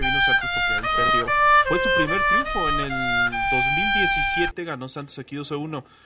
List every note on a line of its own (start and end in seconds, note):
0.02 0.40 G5
0.40 0.81 F5
0.82 1.23 D#5
1.26 1.65 D5
1.65 2.06 C5
2.06 2.44 D5
2.44 2.85 D#5
2.89 3.30 F5
3.32 4.51 G5